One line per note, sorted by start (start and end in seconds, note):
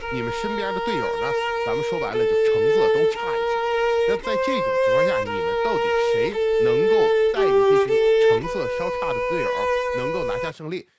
0.00 2.11 A#4
2.12 3.14 A4
3.14 4.20 A#4
4.23 5.25 C5
5.25 6.30 A#4
6.33 7.35 A4
7.35 7.88 G4
7.88 8.41 A4
8.42 10.52 B4